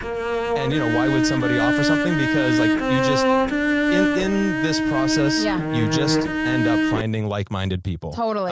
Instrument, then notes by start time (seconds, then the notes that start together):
cello
0.01 A#3
0.71 D#4
1.40 D4
2.09 D#4
2.79 C4
3.49 D4
4.22 D#4
5.58 D#3
6.25 D#4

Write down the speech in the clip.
and you know why would somebody offer something because like you just in in this process Yeah. you just end up finding like-minded people Totally.